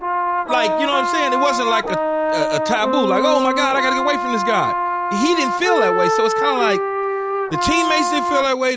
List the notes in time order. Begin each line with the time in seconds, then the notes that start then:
0.00 F4
0.46 D#4
0.91 F4
1.85 D#4
2.80 C4
3.75 F4
5.64 A4
6.57 G4
7.51 F4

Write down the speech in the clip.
like you know what I'm saying. It wasn't like a a, a taboo. Like oh my god, I got to get away from this guy. He didn't feel that way. So it's kind of like the teammates didn't feel that way.